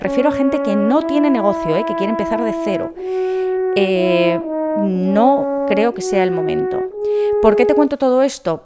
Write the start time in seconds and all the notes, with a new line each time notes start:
0.02 C#4
0.96 E4
2.96 F#4
3.93 E4
4.41 D#4
4.93 C#4
5.92 F#4
6.90 G#4